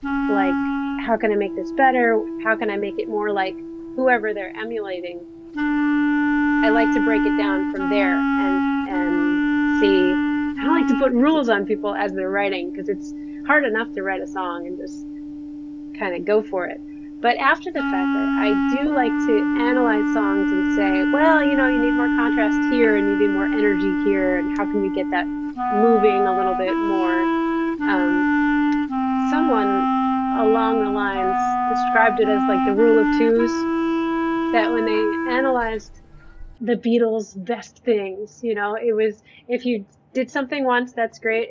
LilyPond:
\new Staff \with { instrumentName = "clarinet" } { \time 4/4 \tempo 4 = 54 cis'4 e'2.~ | e'4 d'2 cis'4 | d'4. cis'8 d'2~ | d'1 |
cis'4 d'2.~ | d'2. b4 | e'4 d'4 c'2 | b4 c'8 d'8 e'2 | }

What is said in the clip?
like, how can I make this better? How can I make it more like whoever they're emulating? I like to break it down from there and, and see. I don't like to put rules on people as they're writing because it's hard enough to write a song and just kind of go for it. But after the fact, I, I, do like to analyze songs and say, well, you know, you need more contrast here and you need more energy here, and how can we get that moving a little bit more? Um, someone along the lines described it as like the rule of twos. That when they analyzed the Beatles' best things, you know, it was if you did something once, that's great.